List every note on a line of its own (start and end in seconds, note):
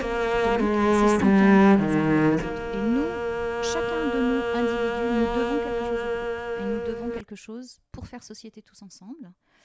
0.00 0.59 A#3
0.59 1.19 G#3
1.22 1.78 G3
1.78 2.38 D#3
2.41 7.21 A#3